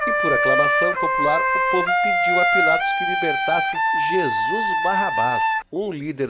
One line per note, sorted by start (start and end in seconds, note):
0.00 0.94 D5
0.95 1.86 C5
1.86 2.80 F5
2.80 3.73 G5
3.74 5.62 A5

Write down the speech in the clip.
E por aclamação popular, o povo pediu a Pilatos que libertasse Jesus Barrabás, um líder